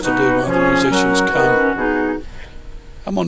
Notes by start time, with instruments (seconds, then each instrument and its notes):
0.00 bassoon B2, clarinet D#4, oboe F#4, flute B4
0.41 bassoon F3, clarinet C#4, flute C#5
0.48 oboe G#4
0.89 bassoon F#3, oboe F#4, flute A#4
1.30 bassoon D#3, clarinet B3, flute B4
1.54 clarinet C#4
1.75 bassoon B2, clarinet D#4, flute G#4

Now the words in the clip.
to do while the musicians come. I'm going